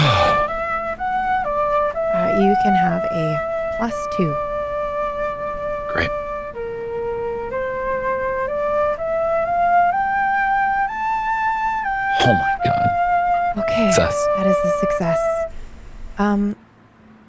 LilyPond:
\new Staff \with { instrumentName = "flute" } { \time 4/4 \tempo 4 = 124 d''4 e''4 fis''4 d''4 | e''4 fis''4 e''2 | d''1~ | d''4. ais'2 c''8~ |
c''4. d''4 e''4 f''8~ | f''8 g''2 a''4.~ | a''8 g''4. f''2 | e''4 d''2 e''4 | }